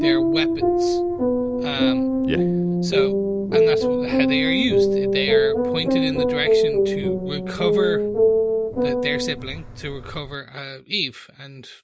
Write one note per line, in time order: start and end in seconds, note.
0.00 0.58 E4
0.61 1.18 F4
1.18 1.77 B3
1.78 2.34 C4
2.34 2.91 F3
2.91 3.49 G3
3.51 3.80 A3
3.80 4.10 B3
4.10 4.69 C4
4.69 5.27 G3
5.27 5.54 A3
5.54 5.83 B3
5.85 6.14 C4
6.15 6.44 B3
6.44 6.73 A3
6.73 7.02 G3
7.02 7.58 F#3
7.58 8.14 G#3
8.14 8.72 A3
8.76 9.34 B3